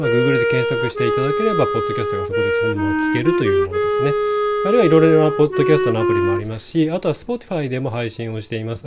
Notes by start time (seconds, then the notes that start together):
0.00 A#4
0.94 G#4
2.29 A#4
2.74 D#4
3.22 F4
3.43 G4
3.69 G#4
5.49 F#4
5.95 F4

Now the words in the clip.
まあ、Google で検索していただければ、ポッドキャストがそこでそのまま聞けるというものですね。あるいはいろいろなポッドキャストのアプリもありますし、あとは Spotify でも配信をしています。